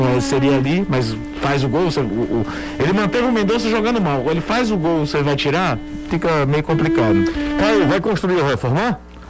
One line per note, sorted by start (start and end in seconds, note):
0.00 0.66 C#4
0.66 6.66 D4
6.68 7.34 E4
7.34 7.99 D4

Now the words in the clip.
Seria ali, mas faz o gol. Você, o, o, ele manteve o Mendonça jogando mal. Ele faz o gol, você vai tirar? Fica meio complicado. Caio, vai construir ou reformar?